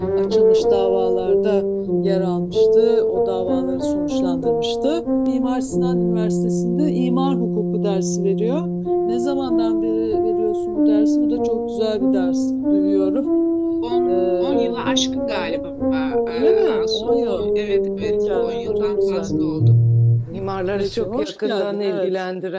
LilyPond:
\new Staff \with { instrumentName = "tuba" } { \time 4/4 \tempo 4 = 95 g8 a8 ais4 g4 f4 | a4 ais8 c'8 d'8 c'8 ais4 | c'4 f2.~ | f2 f'4 e'4 |
f'4 d'4 ais4 c'4 | d'4 e'4 f'4 ais8 c'8 | cis'4 c'8 ais8 a4 ais8 gis8 | g8 gis8 ais8 gis8 g8 dis8 ais,4 | }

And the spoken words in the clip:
açılmış davalarda yer almıştı. O davaları sonuçlandırmıştı. Mimar Sinan Üniversitesi'nde imar hukuku dersi veriyor. Ne zamandan beri veriyorsun bu dersi? Bu da çok güzel bir ders duyuyorum. 10 Ee, 10 yılı aşkın öyle galiba. Öyle Ee, mi? Asu. 10 yıl. Evet evet Pekala, 10 çok yıldan fazla oldu. Mimarları Peki, çok yakından geldin, evet.